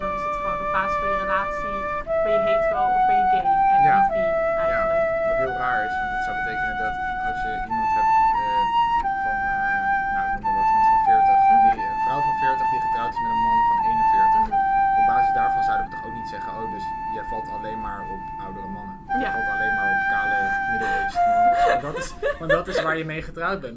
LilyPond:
\new Staff \with { instrumentName = "flute" } { \time 4/4 \tempo 4 = 88 d''2. e''4 | fis''4 g''4 e''2 | fis''2.~ fis''16 a''8.~ | a''16 ais''4 g''2 a''8.~ |
a''16 g''4 a''2 ais''8.~ | ais''16 a''4 g''2 a''8.~ | a''1 | g''2. f''4 | }